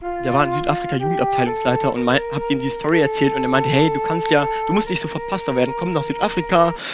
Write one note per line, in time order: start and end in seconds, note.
0.01 0.98 F4
0.99 1.45 G4
1.45 1.94 A4
1.95 2.91 A#4
2.91 4.85 A4
4.85 6.78 A#4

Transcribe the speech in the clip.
der war in Südafrika Jugendabteilungsleiter und habe ihm die Story erzählt und er meinte, hey, du kannst ja, du musst nicht sofort Pastor werden, komm nach Südafrika,